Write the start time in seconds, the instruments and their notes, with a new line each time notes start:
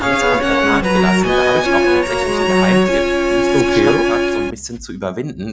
0.00 cello C#4, viola G#4, violin C#5 F5
0.20 cello B3
0.40 cello A#3, viola C#4, violin F#5
0.62 cello G#3
0.81 cello F#3, viola F#4, violin B4 A#5
1.04 violin A#4
1.23 cello B3, violin D#5 G#5
1.63 cello C#4, viola F4, violin C#5
1.85 cello B3
2.02 cello A#3, viola F#4, violin A#5
2.25 cello G#3
2.47 cello F#3
2.87 cello C#4, viola F4, violin G#5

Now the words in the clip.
alles komplett nachgelassen. Da habe ich auch tatsächlich einen Geheimtipp, wie ich das okay. geschafft habe, so ein bisschen zu überwinden.